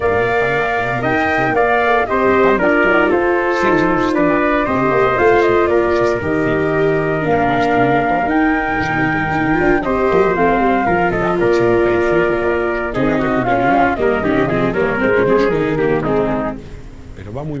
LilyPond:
<<
  \new Staff \with { instrumentName = "flute" } { \time 4/4 \tempo 4 = 116 f''2 g''4 f''4 | dis''4 d''4 c''2 | d''4 dis''4 f''8 dis''8 d''4 | dis''2 f''2 |
g''2. dis''4 | f''4. dis''8 d''2~ | d''4 dis''4 f''4 dis''4~ | dis''8 cis''8 c''4 ais'4 gis'4 | }
  \new Staff \with { instrumentName = "trumpet" } { \time 4/4 d''2 dis''4 d''4 | c''4 ais'4 a'2 | b'4 c''2 ais'4~ | ais'1~ |
ais'2. c''4~ | c''4 ais'8 a'8 ais'2~ | ais'4 gis'8 fis'8 f'4 ais'8 g'8 | gis'8 ais'4 gis'4 g'8 dis'4 | }
  \new Staff \with { instrumentName = "viola" } { \time 4/4 ais'2.~ ais'8 a'8 | g'4 f'2.~ | f'4 g'4 f'2 | g'2 d'2 |
dis'2~ dis'8 f'8 g'4 | c'4 f'2.~ | f'4 dis'4 cis'4 ais8 cis'8 | c'8 ais8 c'16 cis'16 c'16 cis'16 dis'8 ais8 c'4 | }
  \new Staff \with { instrumentName = "tuba" } { \time 4/4 ais2 dis'4 ais4 | c'4 d'8 dis'8 f'4 dis'4 | d'4 c'8 ais8 a4 ais4 | dis2 ais2 |
dis'4 dis4 dis'8 d'8 c'8 ais8 | a8 g8 f4 ais2~ | ais4 c'4 cis'4 g8 dis8 | f8 g8 gis4 dis4 gis4 | }
>>